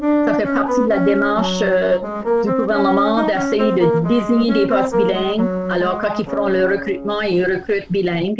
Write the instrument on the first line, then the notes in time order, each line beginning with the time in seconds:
bassoon
0.00 D4
0.42 C#4
0.65 B3
0.88 C#4
1.36 F#3
2.01 G#3
2.23 A#3
2.45 C4
2.69 C#4
3.15 D#4
3.33 C#4
3.57 C4
3.79 A#3
4.03 G#3
4.47 C#4
4.68 C4
4.91 A#3
5.12 G#3
5.37 F#3
5.79 G#3
6.24 C#3